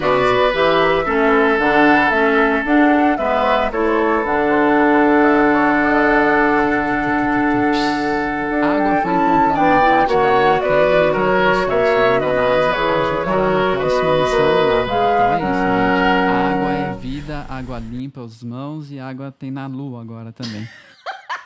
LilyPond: <<
  \new Staff \with { instrumentName = "flute" } { \time 4/4 \tempo 4 = 113 d''4 e''2 fis''4 | e''4 fis''4 e''4 cis''4 | fis''1~ | fis''1~ |
fis''8 g''8 a''4 g''4 fis''4 | d''4 cis''4 e''4 dis''4 | cis''2 dis''2 | f''4 fis''2. | }
  \new Staff \with { instrumentName = "oboe" } { \time 4/4 b'2 a'2~ | a'2 b'4 a'4~ | a'1~ | a'1~ |
a'2 d''4 cis''4 | b'4 ais'4 cis''4 b'4~ | b'4 ais'4 b'2~ | b'4 ais'2. | }
  \new Staff \with { instrumentName = "clarinet" } { \time 4/4 fis'4 g'4 cis'4 d'4 | cis'4 d'4 b4 e'4 | d'1~ | d'1~ |
d'4 e'4 d'8 e'8 fis'4~ | fis'1 | gis'4 fis'2. | gis'4 cis'2. | }
  \new Staff \with { instrumentName = "bassoon" } { \time 4/4 b4 e4 a4 d4 | a4 d'4 gis4 a4 | d1~ | d1 |
d'4 cis'4 b4 ais4 | b4 fis4 ais4 b4 | e4 fis4 b4 ais4 | gis4 fis2. | }
>>